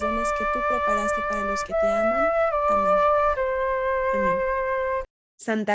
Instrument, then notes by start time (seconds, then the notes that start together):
flute
0.00 D5
1.70 E5
2.51 D5
3.35 C5